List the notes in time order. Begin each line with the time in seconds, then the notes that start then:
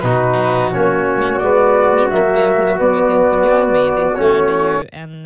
0.00 B2 D#4 F#4 B4
0.72 A#3 C#4 C#5
1.39 G#3 B3 D5
2.10 F#3 A#3 E5
2.76 B3 D5
4.15 A3 C#4 C#5